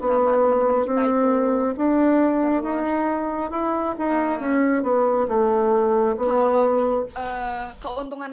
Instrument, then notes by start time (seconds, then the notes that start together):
bassoon
0.00 B3
0.85 C4
1.76 D4
2.62 D#4
3.51 E4
3.98 D#4
4.40 C#4
4.82 B3
5.28 A3
6.16 B3